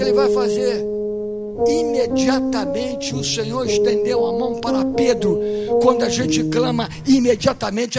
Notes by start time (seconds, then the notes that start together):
0.00 G#3
1.57 A#3
2.10 C4
2.62 C#4
3.11 C#3
3.65 G#3
4.13 A#3
4.66 C4
4.94 A#3
5.19 G#3
5.67 A#3
6.20 D#3